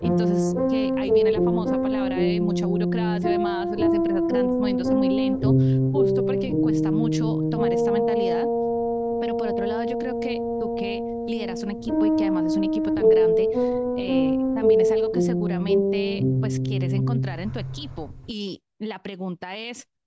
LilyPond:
\new Staff \with { instrumentName = "tuba" } { \time 4/4 \tempo 4 = 111 f4 c'4 a8 f8 c'4 | f2 f'4 e'4 | b4 c'4 c4 g4 | dis2 ais2~ |
ais1~ | ais2 dis'2 | a4 b4 c'4 a4 | f4 g4 c2 | }